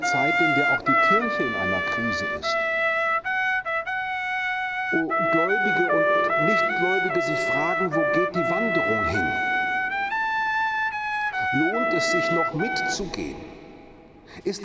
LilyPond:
\new Staff \with { instrumentName = "trumpet" } { \time 4/4 \tempo 4 = 148 f''2 e''4 d''4~ | d''2 e''2 | fis''4 e''8 fis''2~ fis''8~ | fis''8 e''4 fis''4 d''4 e''8~ |
e''8 fis''4 e''2 d''8~ | d''8 e''2 fis''4.~ | fis''8 g''8 a''2 gis''4 | fis''4 e''2 fis''4 | }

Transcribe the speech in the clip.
Zeit, in der auch die Kirche in einer Krise ist Gläubige und Nichtgläubige sich fragen, wo geht die Wanderung hin? Lohnt es sich noch mitzugehen? Ist